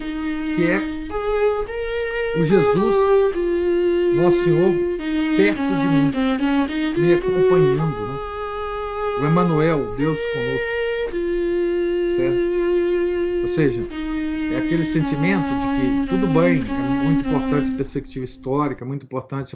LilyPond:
\new Staff \with { instrumentName = "viola" } { \time 4/4 \tempo 4 = 108 dis'2 gis'4 ais'4~ | ais'8 gis'8 g'4 f'2~ | f'4 dis'4 cis'4 c'8 cis'8 | dis'8 f'8 fis'4 gis'2~ |
gis'2 ais'2 | f'1~ | f'4 dis'2 cis'4~ | cis'4 c'4 cis'4 c'4 | }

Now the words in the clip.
que é o Jesus, nosso Senhor, perto de mim, me acompanhando, né? O Emanuel, Deus conosco, certo? Ou seja, é aquele sentimento de que tudo bem, é muito importante a perspectiva histórica, muito importante